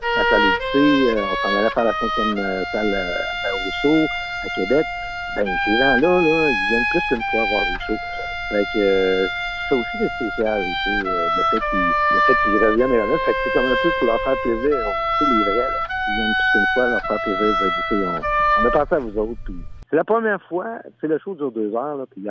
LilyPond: \new Staff \with { instrumentName = "oboe" } { \time 4/4 \tempo 4 = 102 ais'4 c''4 cis''4 dis''4 | f''1~ | f''4~ f''16 g''4 gis''4.~ gis''16~ | gis''16 g''4 f''2~ f''8.~ |
f''4.~ f''16 g''4 e''4 d''16~ | d''4.~ d''16 c''2~ c''16~ | c''4 e''2 fis''4~ | fis''4 e''2 d''4 | }